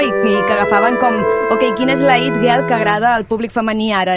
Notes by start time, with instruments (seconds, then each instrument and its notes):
0.00 tuba G3, trombone G4, horn B4, trumpet D5
0.33 trombone F4
0.60 tuba G#3, trombone E4, trumpet E5
0.90 trumpet D5
1.18 tuba A3, trumpet C5
1.47 horn A4
1.79 tuba E3, horn G#4, trumpet B4